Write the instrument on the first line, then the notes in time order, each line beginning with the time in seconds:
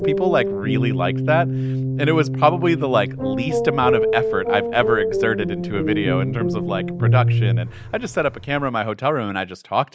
tuba
0.00 G3
0.63 C3
3.19 C4
3.49 A#3
3.81 A3
4.44 A#3
4.80 A3
5.10 G3
5.40 F3
5.75 D#3
6.03 C3
6.39 F3
6.99 A#2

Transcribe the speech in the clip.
People like really liked that. And it was probably the like least amount of effort I've ever exerted into a video in terms of like production. And I just set up a camera in my hotel room and I just talked